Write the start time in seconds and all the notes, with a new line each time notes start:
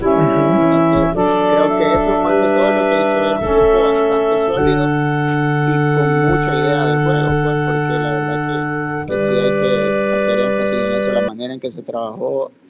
0.00 G3 C#4 E4 E5
0.54 E3
1.13 F#3 D4 A4 D5
1.68 E5
2.25 G3 B4
3.38 A3 C#4 A4
4.52 D3 D4 F#5
9.07 G3 B4 D5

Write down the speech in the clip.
Entonces, creo que eso más que todo es lo que hizo ver un grupo bastante sólido y con mucha idea de juego, pues, porque la verdad que, que sí hay que hacer énfasis en eso, la manera en que se trabajó